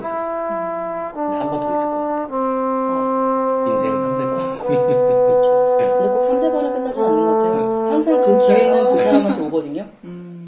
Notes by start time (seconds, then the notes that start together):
0.00 E4
1.14 D4
2.28 C4
4.60 B3
6.92 A3
8.05 B3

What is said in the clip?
있었어요. 근데 한번더 있을 것 같아. 어, 인생은 3, 4번. 맞아. 그렇죠. 네. 근데 꼭 3, 4번에 끝나진 않는 것 같아요. 네. 항상 그 진짜요? 기회는 그 사람한테 오거든요. 음,